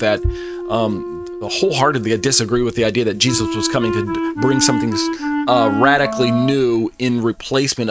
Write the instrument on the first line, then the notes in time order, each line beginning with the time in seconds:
clarinet
0.00 F4
3.25 E4
3.78 F4
4.05 E4
4.34 D4
4.88 E4
5.18 D4
5.44 C#4
6.00 A3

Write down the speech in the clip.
that um, wholeheartedly. Disagree with the idea that Jesus was coming to bring something uh, radically new in replacement